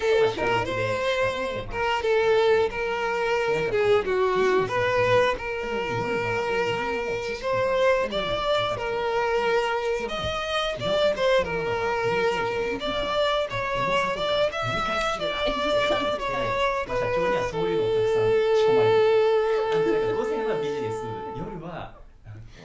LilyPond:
\new Staff \with { instrumentName = "violin" } { \time 4/4 \tempo 4 = 89 a'8 ais'8 c''4. ais'8 a'4 | ais'4. gis'8 fis'4 b'4 | ais'2. c''4 | d''4 ais'2 dis''4 |
d''8 c''8 ais'2 d''4 | cis''4 d''8 e''4 d''4. | cis''4 b'4 a'2~ | a'1 | }